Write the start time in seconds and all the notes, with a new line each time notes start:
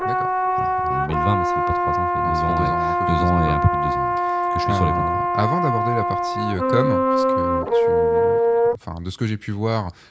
0.00 F#4
1.11 F4
6.57 C4
7.67 A#3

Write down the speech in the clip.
D'accord. Voilà, en 2020, mais ça fait pas trois ans, ça fait Non, deux ça ans, fait deux ans, un peu deux ans et un peu plus de deux ans ouais, que je suis sur les concours. Avant d'aborder la partie com, parce que tu, enfin, de ce que j'ai pu voir,